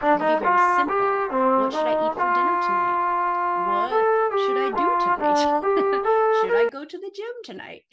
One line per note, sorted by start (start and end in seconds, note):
0.01 0.20 D4
0.20 0.41 D#4
0.44 0.87 F4
0.88 1.30 G4
1.30 1.72 C4
1.72 2.15 D#4
2.18 3.90 F4
3.90 4.30 A4
4.30 4.74 G4
4.75 5.19 F4
5.19 5.62 D4
5.62 6.04 G4
6.04 6.47 A4
6.48 6.69 A#4